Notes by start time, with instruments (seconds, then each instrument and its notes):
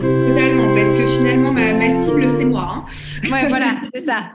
0.00 tuba C3, viola E4, horn G4, flute C5
1.53 tuba F3, viola C4, horn F4, flute A4
2.05 tuba D3, viola A#3, flute A#4